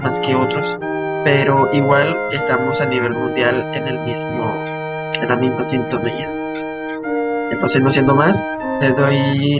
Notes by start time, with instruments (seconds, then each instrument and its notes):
0.00 tuba F3, trombone D4, horn G#4, trumpet F5
0.77 tuba D#3, trombone D#4, horn G4, trumpet G5
1.55 tuba G#3, horn C5, trumpet F5
2.34 tuba A#3, trombone D4, horn A#4
3.10 tuba D#3, trombone D#4, trumpet G5
6.25 tuba D#4
7.02 trombone A#3, tuba D4, trumpet F5
7.78 tuba D#4, trombone D#4, trumpet G5
8.59 tuba C4, horn C5, trumpet A5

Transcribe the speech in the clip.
más que otros, pero igual estamos a nivel mundial en el mismo, en la misma sintonía. Entonces, no siendo más, les doy